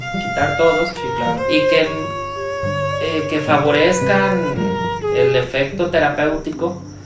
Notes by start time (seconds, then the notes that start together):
0.00 F5
0.95 A#4
1.37 C5
1.84 C#5
3.64 B4
4.56 A#4
5.01 G#4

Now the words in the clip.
quitar todos, sí, claro. y que, eh, que favorezcan el efecto terapéutico,